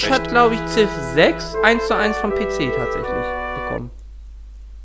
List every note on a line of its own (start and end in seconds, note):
0.00 1.50 E3
0.00 1.91 E4
0.00 1.52 G#4
0.00 1.51 B4
1.50 2.26 A3
1.50 2.26 A4
1.50 1.88 C5
1.88 2.28 F#4
1.88 2.26 D5
2.26 2.64 G3
2.26 3.01 G4
2.26 3.78 B4
2.26 3.03 E5
2.67 3.05 A3
3.01 3.78 B3
3.01 3.77 F#4
3.01 3.78 D5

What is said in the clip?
glaub so hat, glaube ich, Civ 6 1 zu 1 vom PC tatsächlich bekommen.